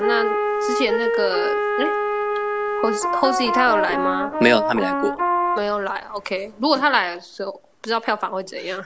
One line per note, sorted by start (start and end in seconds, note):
0.00 0.86 G#4
0.87 1.30 A#4
1.32 3.01 G#4
3.01 3.23 F4
3.23 3.44 F#4
3.45 3.67 F4
3.68 3.89 D#4
3.91 4.31 C#4
4.31 4.74 D#4
4.78 5.18 C#4
5.18 5.61 F4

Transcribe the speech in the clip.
那之前那个哎，Hosey 他有来吗？没有，他没来过。没有来，OK。如果他来的时候，不知道票房会怎样。